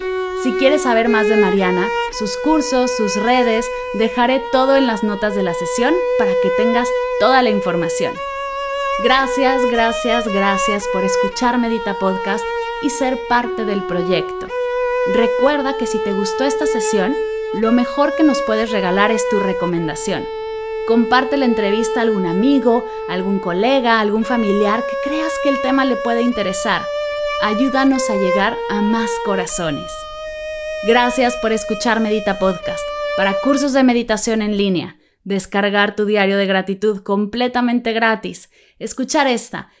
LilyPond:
\new Staff \with { instrumentName = "violin" } { \time 4/4 \tempo 4 = 57 fis'4 gis'8 ais'8 b'2 | ais'4 b'2~ b'8. cis''16~ | cis''8. b'8 dis''8 cis''8 b'8 ais'4~ ais'16~ | ais'8. fis'4 b'4 a'4~ a'16~ |
a'8. cis''4 b'4 a'4~ a'16~ | a'2. cis''4~ | cis''4 d''4. c''8 ais'4 | dis''2. d''4 | }